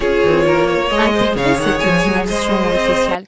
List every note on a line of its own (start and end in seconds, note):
0.00 0.21 C#4
0.00 0.89 F4
0.00 0.44 G#4
0.00 0.88 C#5
0.25 0.46 C4
0.46 0.90 A#3
0.46 0.67 A#4
0.67 1.12 C#5
0.88 1.35 G#3
0.88 3.15 G#4
0.88 1.34 D#5
1.13 1.36 C5
1.35 1.58 C#3
1.35 2.26 C#5
1.35 1.60 F5
1.58 1.81 D#3
1.58 1.79 F#5
1.79 2.05 F3
1.79 2.24 G#5
2.05 2.28 F#3
2.27 2.73 G#3
2.27 3.15 C5
2.27 3.15 D#5
2.73 3.15 C4